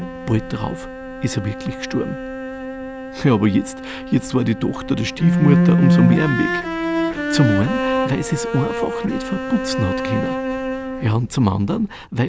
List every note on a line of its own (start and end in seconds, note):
0.00 5.16 C4
5.19 6.15 F3
6.15 6.63 F4
6.63 7.12 E4
7.15 7.64 D4
7.64 8.10 C4
8.10 9.08 A#3
9.09 11.06 C4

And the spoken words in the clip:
bald darauf ist er wirklich gestorben. Ja, aber jetzt, jetzt war die Tochter der Stiefmutter umso mehr im Weg. Zum einen, weil sie es einfach nicht verputzen hat können. Ja, und zum anderen, weil